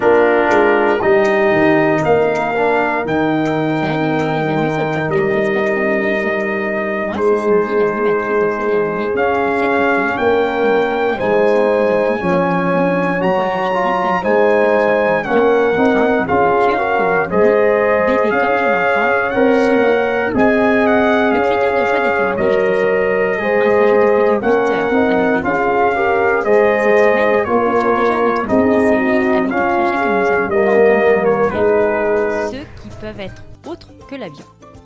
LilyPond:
<<
  \new Staff \with { instrumentName = "trumpet" } { \time 4/4 \tempo 4 = 59 ais'4 dis''4 f''4 g''4~ | g''4 dis''2 c''4~ | c''4 f''4 g''4 gis''4~ | gis''4 ais''4 gis''4 fis''4 |
f''4 dis''4 f''4 fis''4 | gis''8 fis''8 f''4 dis''2 | fis''4 f''4 dis''4 cis''4 | dis''4 f''4 dis''8. cis''16 b'4 | }
  \new Staff \with { instrumentName = "horn" } { \time 4/4 f'4 g'4 ais'2~ | ais'2. gis'4~ | gis'2 ais'4 c''4 | cis''2 c''4 ais'4 |
gis'8 ais'8 c''4 cis''2 | dis''4 cis''2 c''4 | ais'4 gis'8 ais'8 c''4 ais'4 | gis'8 fis'8 f'8 gis'8 ais'4 gis'4 | }
  \new Staff \with { instrumentName = "trombone" } { \time 4/4 d'4 dis'4. d'8 dis'4~ | dis'1~ | dis'4 cis'2 dis'4 | cis'4 fis'8 f'8 dis'4 cis'8 dis'8 |
f'8 fis'8 gis'2 ais'4 | gis'2 ais'4 gis'4 | cis'8 dis'8 f'8 g'8 gis'4 f'4 | dis'4 cis'4 ais4 dis'4 | }
  \new Staff \with { instrumentName = "tuba" } { \time 4/4 ais8 gis8 g8 dis8 ais4 dis4~ | dis4 g2 gis4~ | gis4 cis'4 ais4 gis4 | f4 fis4 gis4 ais8 c'8 |
cis'4 gis4 cis'4 c'8 ais8 | c'4 cis'4 fis4 gis4 | ais8 c'8 cis'4 gis4 ais4 | c'4 cis'4 g4 gis4 | }
>>